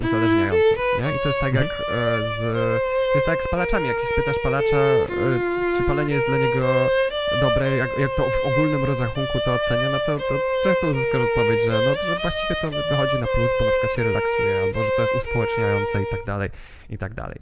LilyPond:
\new Staff \with { instrumentName = "violin" } { \time 4/4 \tempo 4 = 118 e'4 a'8 b'8 cis''4 d''4~ | d''4 c''2 ais'4~ | ais'4 a'4 f'2 | ais'4 c''4 d''4 c''4~ |
c''2 d''2 | c''4. ais'4. c''8 d''8 | dis''4 d''4 c''4. ais'8~ | ais'4 c''4 ais'2 | }